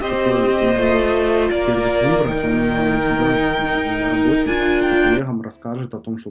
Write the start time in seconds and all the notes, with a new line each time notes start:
0.00 C4 G4 C5 D#5
0.76 A3 F4
1.50 A#3 A#4 D5
2.25 D#3 D#4 G5
3.72 D#4
4.45 D4 F4 G#5
4.82 G5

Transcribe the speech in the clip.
какой email сервис выбрать, он э, у себя на работе, там, либо коллегам расскажет о том, что,